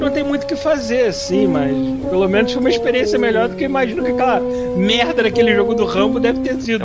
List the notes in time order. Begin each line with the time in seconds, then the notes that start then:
0.00 C#4
1.32 C4
2.02 C#4
2.33 B3
2.67 A#3
2.98 G#3
3.31 F#3
3.98 B3
5.32 A#3
5.96 C4